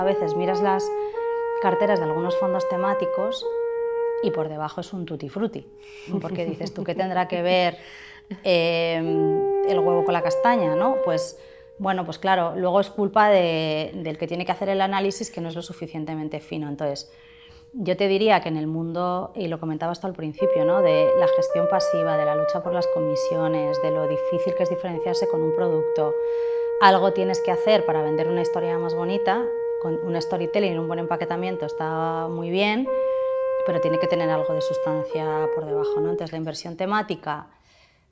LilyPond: \new Staff \with { instrumentName = "horn" } { \time 4/4 \tempo 4 = 53 gis'4 ais'4 c''4 ais'4 | gis'1 | g'4 c''4 ais'2~ | ais'1~ |
ais'2 c''4 d''4 | c''2 ais'2~ | ais'1~ | ais'4 c''2 ais'8 gis'8 | }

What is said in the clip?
a veces miras las carteras de algunos fondos temáticos y por debajo es un tutti frutti, porque dices tú qué tendrá que ver em, el huevo con la castaña, ¿no? Pues bueno, pues claro, luego es culpa del que tiene que hacer el análisis que no es lo suficientemente fino. Entonces, yo te diría que en el mundo, y lo comentabas tú al principio, ¿no? de la gestión pasiva, de la lucha por las comisiones, de lo difícil que es diferenciarse con un producto, algo tienes que hacer para vender una historia más bonita, con un storytelling, un buen empaquetamiento está muy bien, pero tiene que tener algo de sustancia por debajo. ¿no? Entonces la inversión temática